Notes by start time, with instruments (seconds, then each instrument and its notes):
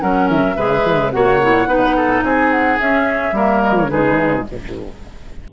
0.00 bassoon F#3, clarinet C#4, oboe A#4, flute F#5
0.29 flute E5
0.56 bassoon G#3, clarinet G#4, oboe B4
1.11 bassoon A#3, clarinet F#4, oboe C#5, flute F#5
1.41 clarinet E4
1.66 bassoon B3, clarinet D#4, oboe B4
1.96 oboe A4
2.23 bassoon C4, oboe G#4, flute G#5
2.51 flute F#5
2.79 bassoon C#4, clarinet C#4, flute E5
3.32 bassoon G3, clarinet A#3, oboe A#4
3.61 flute D#5
3.76 flute C#5
3.88 bassoon G#3, clarinet D#4, oboe G#4, flute B4